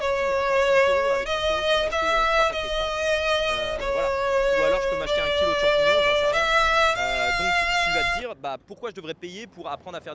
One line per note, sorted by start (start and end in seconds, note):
0.00 1.25 C#5
1.25 1.88 D#5
1.91 2.51 E5
2.51 3.78 D#5
3.80 5.06 C#5
5.06 6.32 D5
6.32 6.95 E5
6.95 8.21 F5